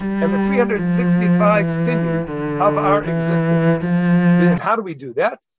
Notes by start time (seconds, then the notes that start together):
0.00 G3
0.78 F3
1.52 E3
2.27 D3
3.04 E3
3.81 F3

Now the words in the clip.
and the 365 sinews of our existence. Then how do we do that?